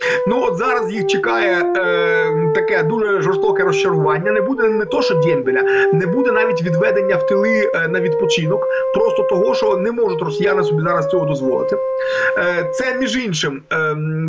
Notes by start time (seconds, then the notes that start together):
0.00 B4
0.62 A4
0.94 G4
1.23 F4
1.82 A4
3.03 G4
4.21 C5
4.55 A4
4.85 B4
5.43 G4
6.03 B4
6.64 C5
7.85 A#4
8.41 C5
9.97 A#4
10.23 G#4
10.82 C#5
11.40 C5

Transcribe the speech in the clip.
Ну от зараз їх чекає е, таке дуже жорстоке розчарування. Не буде не то, що дембеля, не буде навіть відведення в тили е, на відпочинок, просто того, що не можуть росіяни собі зараз цього дозволити. Е, Це між іншим е,